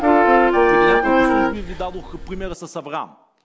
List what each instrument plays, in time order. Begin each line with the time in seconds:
0.00 bassoon D4, clarinet F4, oboe A4, flute F5
0.25 bassoon C4
0.51 bassoon A#3, oboe D5, flute G5
1.01 bassoon C4, clarinet E4, oboe C5
1.28 oboe A#4